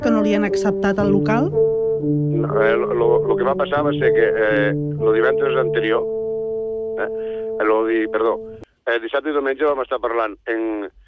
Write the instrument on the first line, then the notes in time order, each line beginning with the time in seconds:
tuba
0.00 D4
0.48 G3
0.99 D3
1.52 A3
2.00 D3
2.48 G#3
3.00 A3
3.23 G3
3.48 F#3
3.76 D3
4.00 A3
4.49 D3
4.97 A3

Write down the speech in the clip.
que no li han acceptat el local? No, eh, lo, lo que va passar va ser que eh, divendres anterior, eh, lo di, perdó, eh, dissabte i diumenge vam estar parlant en,